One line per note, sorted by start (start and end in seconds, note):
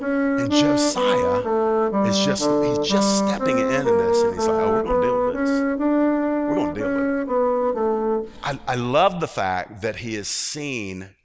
0.00 0.48 C#4
0.49 0.93 D4
0.93 1.42 B3
1.43 1.90 A3
1.90 2.38 G3
2.38 2.86 D3
2.88 3.37 G3
3.38 3.83 C4
3.83 4.32 A#3
4.36 4.84 A3
4.85 5.32 B3
5.32 5.77 C#4
5.77 6.74 D4
6.78 7.26 C#4
7.26 7.74 B3
7.74 8.22 A3